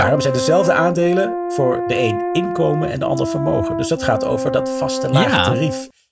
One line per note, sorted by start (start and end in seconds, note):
0.00 0.97 C4
1.00 2.96 F4
2.97 3.92 E4
3.92 5.89 C4